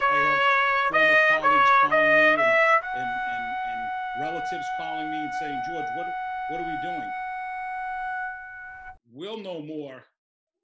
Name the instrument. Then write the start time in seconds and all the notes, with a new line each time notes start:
trumpet
0.00 C#5
0.92 D#5
1.42 C#5
1.90 D#5
2.36 E5
2.81 F#5